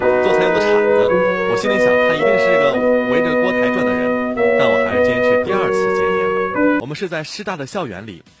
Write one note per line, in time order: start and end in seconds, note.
0.00 0.27 B3
0.00 1.08 D#4
0.00 0.52 F#4
0.00 1.08 B4
0.27 0.54 A#3
0.52 1.09 G#3
0.52 0.80 G#4
0.83 1.36 B4
1.08 1.62 F#3
1.08 6.80 F#4
1.08 1.62 C#5
1.36 1.64 A#4
1.62 2.17 B3
1.62 2.18 B4
1.62 2.18 D#5
2.18 2.73 A#3
2.18 2.72 C#5
2.18 2.72 E5
2.72 4.36 B3
2.72 4.36 B4
2.72 4.36 D#5
4.36 4.90 A#3
4.36 4.91 C#5
4.36 4.89 E5
4.89 5.46 B3
4.89 5.45 B4
4.89 5.44 D#5
5.45 6.55 F#3
5.45 6.51 A#4
5.45 6.54 C#5
6.51 6.80 D4
6.51 6.78 B4
6.51 6.80 B4